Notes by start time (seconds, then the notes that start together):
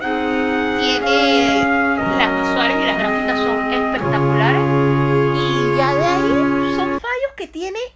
0.00 C4 D#4 G#4 F#5
1.00 C#4 F5
1.97 F#3 A#4 D#5
3.00 G#3 C4 G#4
4.00 C#3 F4 C#5
6.04 C#4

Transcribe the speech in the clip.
tiene las visuales y las gráficas son espectaculares. Y ya de ahí son fallos que tiene